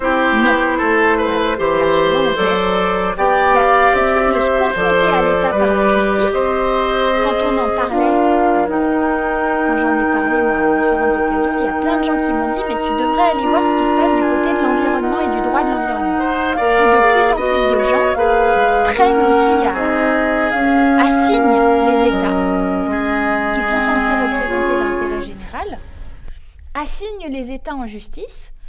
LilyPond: <<
  \new Staff \with { instrumentName = "flute" } { \time 4/4 \tempo 4 = 76 c''2. d''4 | g''8 f''8 e''4 d''2 | dis''2 f''4 g''4~ | g''1 |
ais''2 gis''4 fis''4~ | fis''4 f''4 dis''4 f''4 | fis''4 dis''4 f''2 | dis''2~ dis''8. cis''4~ cis''16 | }
  \new Staff \with { instrumentName = "oboe" } { \time 4/4 g'4 a'8 b'8 c''2 | d''4. c''4. b'4 | c''2 ais'2~ | ais'1~ |
ais'1~ | ais'8 c''8 d''4 dis''8 cis''8 b'4 | ais'4 gis'2 ais'4~ | ais'4 gis'2. | }
  \new Staff \with { instrumentName = "clarinet" } { \time 4/4 e'2 g'4 a'4 | g'2 a'4 g'4~ | g'4 gis'4 f'4 dis'4~ | dis'1~ |
dis'4 f'2. | dis'4 ais'8 gis'8 fis'4 gis'4 | cis'4 dis'4 cis'2~ | cis'2 c'4 f'4 | }
  \new Staff \with { instrumentName = "bassoon" } { \time 4/4 c'8 b8 a4 e4 fis4 | b4 c'4 f4 g4 | c'2 d'4 dis'4~ | dis'4 dis2 dis'4~ |
dis'4 d'2 dis'4~ | dis'4 ais4 b4 ais8 gis8 | ais4 c'4 cis'4 ais4 | fis4 gis2 cis4 | }
>>